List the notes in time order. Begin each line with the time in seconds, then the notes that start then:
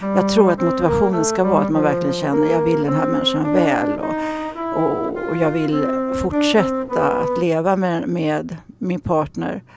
0.01 G3
0.57 C4
0.85 A#3
1.11 A3
1.42 G3
1.73 F3
2.30 A#3
2.86 C4
3.42 D4
4.00 D#4
4.55 E4
5.15 F4
5.71 C4
6.30 D4
6.56 C4
6.89 B3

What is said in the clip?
Jag tror att motivationen ska vara att man verkligen känner jag vill den här människan väl och, och, och jag vill fortsätta att leva med, med min partner.